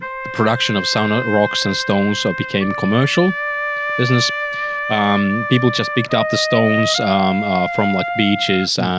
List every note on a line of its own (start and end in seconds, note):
0.01 2.59 C5
2.59 6.07 D5
6.09 6.94 D#5
6.94 8.68 F5